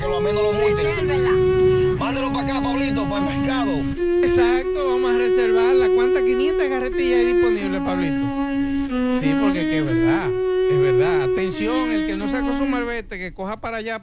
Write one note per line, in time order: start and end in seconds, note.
0.00 0.96 G#4
0.96 1.95 F#4
1.98 3.96 C#4
3.97 4.61 F4
4.61 6.92 F#4
6.92 7.58 F4
7.60 8.90 C#4
8.90 9.21 B3
9.21 9.54 C#4
9.54 9.87 D#4
9.88 10.21 E4
10.21 11.53 F#4
11.53 12.19 D#4
12.20 12.86 C#4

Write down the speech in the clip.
que los menos lo multen. Mándelo para acá, Pablito, para el mercado. Exacto, vamos a reservarla. ¿Cuántas 500 carretillas hay disponibles, Pablito? Sí, porque es que es verdad, es verdad. Atención, el que no sacó su malvete, que coja para allá